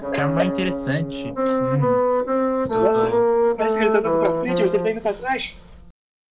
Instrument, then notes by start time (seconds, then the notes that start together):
bassoon
0.00 C#3
1.35 C4
1.79 B3
2.25 C4
2.68 A3
3.10 A#3
3.57 A3
4.03 E3
4.46 F3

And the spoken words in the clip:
arma interessante. Hum, Eu Nossa. tô. Parece que ele tá dando pra frente, mas ele tá indo pra trás.